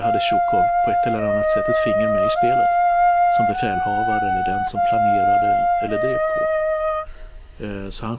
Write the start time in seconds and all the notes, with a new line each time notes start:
0.00 F5
1.17 D#5
2.35 F5
3.52 F#5
4.74 F5
5.88 D#5